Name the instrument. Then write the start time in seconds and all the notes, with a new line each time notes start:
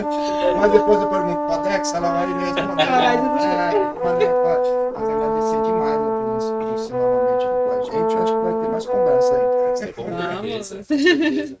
trombone
0.00 D4
1.97 C#4
2.97 D4
3.96 B3
4.97 A3
6.89 B3
7.89 A3
8.84 B3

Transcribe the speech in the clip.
Mas depois eu pergunto pra Dex, ela vai me responder. Vai dizer. É, de maneira clara. Mas agradecer demais a presença de você novamente aqui com a gente. Eu acho que vai ter mais conversa aí. Vamos. certeza, com certeza.